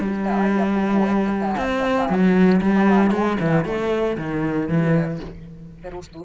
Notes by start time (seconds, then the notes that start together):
0.00 G3
1.56 C4
2.09 F#3
2.61 G3
3.11 G#3
3.40 E3
3.65 A3
4.17 D#3
4.68 E3